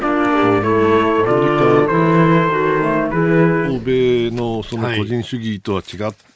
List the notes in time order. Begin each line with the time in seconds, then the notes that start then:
0.00 A#3 D4 F4 D5
0.33 G4
0.62 A3 E4 A4 C#5
1.24 D3 F4 D5
1.87 E3 E4 C5
2.48 D#3 F#4
2.81 A3
3.10 E3 E4 G#4 B4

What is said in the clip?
うんアメリカ欧米のその個人主義とは違っん